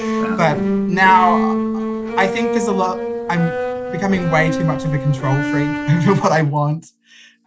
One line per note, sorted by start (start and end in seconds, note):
0.00 0.52 A3
0.53 1.05 G3
1.06 2.09 A3
2.09 3.34 A#3
3.34 4.11 B3
4.16 5.19 C4
5.20 6.23 D4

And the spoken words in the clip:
Yeah. But now I think there's a lot, I'm becoming way too much of a control freak over what I want.